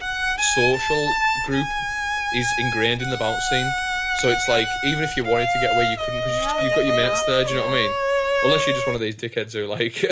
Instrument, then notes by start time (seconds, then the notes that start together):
violin
0.00 F#5
0.38 G#5
0.73 A5
1.51 G#5
2.98 F#5
5.24 F5
5.97 D#5
7.46 C#5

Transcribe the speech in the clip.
social group is ingrained in the bounce scene. So it's like even if you wanted to get away, you couldn't because Yeah, you've, you've got your mates not. there. Do you know what I mean? Unless you're just one of these dickheads who like